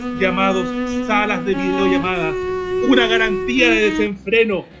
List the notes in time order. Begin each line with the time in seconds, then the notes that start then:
0.00 B3
1.52 C#4
2.04 F#4
3.57 E4
3.80 D#4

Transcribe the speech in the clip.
llamados salas de videollamadas, una garantía de desenfreno,